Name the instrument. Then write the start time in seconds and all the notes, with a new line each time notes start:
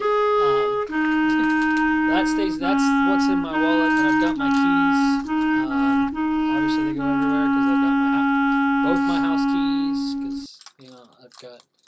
clarinet
0.00 G#4
0.89 D#4
2.59 C#4
3.50 D#4
4.35 C#4
5.24 D#4
5.66 C#4
6.11 D#4
6.94 C#4